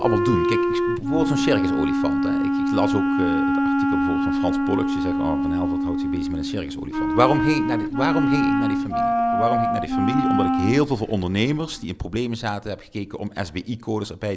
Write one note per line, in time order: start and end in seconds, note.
0.00 0.98 F4
1.00 6.89 C#4
6.89 7.88 D#4
7.89 8.87 C#4
8.87 9.86 A#3
9.86 10.84 C4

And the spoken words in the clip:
allemaal doen. Kijk, ik- bijvoorbeeld zo'n circusolifant. Hè. Ik, ik las ook eh, het artikel bijvoorbeeld van Frans Pollux, die zegt, oh, Van Helvert houdt zich bezig met een circusolifant. Waarom ging, ik naar die, waarom ging ik naar die familie? Waarom ging ik naar die familie? Omdat ik heel veel voor ondernemers die in problemen zaten heb gekeken om SBI-codes erbij